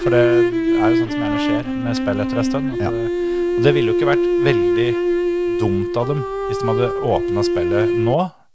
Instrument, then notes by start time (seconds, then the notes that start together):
viola
0.00 F4
0.52 E4
1.08 D4
1.63 C4
2.72 F4
6.00 G4
7.11 F4